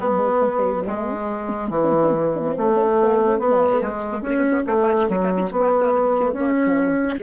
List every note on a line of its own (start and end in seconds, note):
0.00 0.82 B3
0.87 1.69 G#3
1.69 2.54 E3
2.57 3.39 A3
3.39 3.81 B3
3.81 4.22 G#3
4.22 4.64 C#4
4.66 5.09 A3
5.09 5.51 F#3
5.51 6.32 B3
6.32 7.17 C#4